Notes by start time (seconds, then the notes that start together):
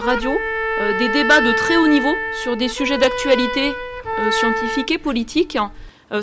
0.00 A#4
0.21 A4
2.76 B4
4.05 A4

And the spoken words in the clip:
radio, euh, des débats de très haut niveau sur des sujets d'actualité euh, scientifique et politique euh,